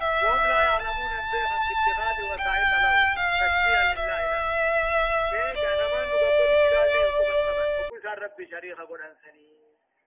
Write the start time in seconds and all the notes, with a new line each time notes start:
0.00 E5
0.79 A5
2.38 G5
3.16 F5
3.95 E5
5.55 D5